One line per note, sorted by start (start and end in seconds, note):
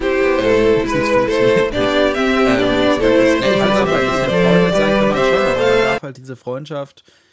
0.00 0.19 C4
0.00 1.71 E4
0.00 0.42 G4
0.00 0.86 C5
0.21 0.43 B3
0.42 0.84 A3
0.42 0.85 A4
0.84 1.27 G#3
0.84 1.26 B4
0.84 1.28 B4
1.26 1.71 A3
1.26 1.68 A4
1.26 1.71 C5
1.71 2.16 B3
1.71 2.14 D4
1.71 2.98 G4
1.71 2.14 D5
2.14 2.58 C4
2.14 2.57 C4
2.14 2.56 E5
2.57 3.00 B3
2.57 3.00 D4
2.57 3.00 D5
2.98 3.43 A3
2.98 3.42 E4
2.98 3.19 A4
2.98 3.42 C5
3.19 3.62 C5
3.42 3.86 G3
3.42 4.27 G4
3.42 3.85 D5
3.65 3.86 B4
3.85 4.29 C4
3.85 4.72 C5
3.85 4.27 E5
4.27 4.72 F3
4.27 4.70 A4
4.27 5.13 D5
4.70 5.13 G3
4.70 5.55 G4
4.70 5.15 B4
5.13 5.35 C4
5.13 5.98 C5
5.13 5.56 E5
5.37 5.58 B3
5.55 5.98 A3
5.55 5.98 A4
5.55 5.98 F5